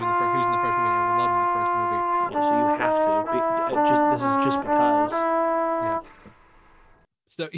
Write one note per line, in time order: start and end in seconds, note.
0.00 2.32 F4
2.32 2.79 D4
2.80 3.25 D#4
3.25 3.72 E4
3.74 4.18 D4
4.18 4.65 C#4
4.65 5.10 D4
5.10 6.03 E4